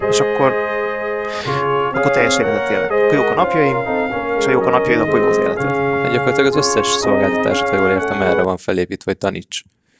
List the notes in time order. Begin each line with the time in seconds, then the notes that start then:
0.00 G#3 G#4 C5 D#5
1.44 C#3 F4 G#4 C#5
1.91 C#4 G#4 C#5 F5
2.18 C4
2.42 A#3 A#4 F#5
2.88 G#3 G#4 C5 D#5
3.13 F#4 A#4
3.37 C#4 F4 C5 F5
3.62 A#4
3.85 C4 D#4 A4
4.11 A#3 C#4 A#4
4.36 G#3
4.57 F#3 D#5
4.86 D#3
5.05 G#3 C4 G#4
5.56 C#3 C#4 F5
6.52 C#4 F4 C#5
7.01 C4 D#4 D#5
7.47 C#4 F5
7.98 A3 A4 F#5
8.19 G#3 B4